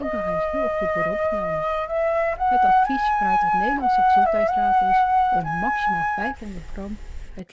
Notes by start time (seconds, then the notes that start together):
0.00 D#5
1.88 E5
2.37 F#5
2.84 G#5
3.79 F#5
4.25 E5
4.48 F#5
5.43 G#5